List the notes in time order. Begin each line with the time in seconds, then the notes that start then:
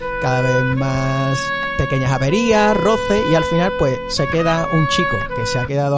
0.00 B4
0.76 C#5
2.28 B4
4.16 C#5
4.37 D#5
4.55 C#5
5.29 B4